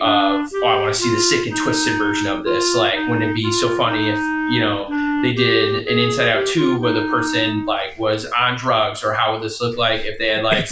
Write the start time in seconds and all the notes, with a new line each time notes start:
0.00 D4
0.51 G4
0.98 F4
1.48 D#4
2.42 F4
2.91 D#4
3.41 F4
3.84 D#4
4.87 D4
5.33 G4
5.83 G#4
6.33 G4
6.55 F4
6.79 D#4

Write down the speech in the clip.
oh i want to see the sick and twisted version of this like wouldn't it be so funny if you know they did an inside out 2 where the person like was on drugs or how would this look like if they had like it's